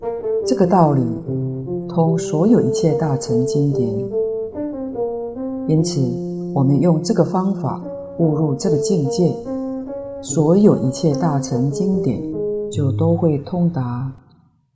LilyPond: \new Staff \with { instrumentName = "tuba" } { \time 4/4 \tempo 4 = 146 ais8 a8 g8 f8 e4 c4 | f4 g4 a4 ais4 | a4 g4 a4 d'8 c'8 | ais4 c'4 f2~ |
f2. cis'4 | ais4 a4 ais4 c'4 | cis'4 cis4 cis'4 c'4 | ais8 gis8 g8 dis8 gis4 gis,4 | }